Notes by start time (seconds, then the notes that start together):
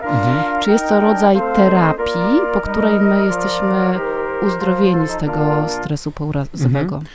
0.00 D4 F4 A#4 F5
0.66 D#4 G5
1.00 D4
1.32 A3 C4 C5 F5
1.64 D#5
1.96 A#3 F4 A#4 D5
2.62 G3 D#4 D#5
3.26 F3 F4 D5
3.91 D#3 G4 C5
4.58 F3 F4
4.91 A4
5.07 D#4
5.23 A#2 D4 F4 A#4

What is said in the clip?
-hmm. Czy jest to rodzaj terapii, terapii, po której my jesteśmy uzdrowieni z tego stresu pourazowego?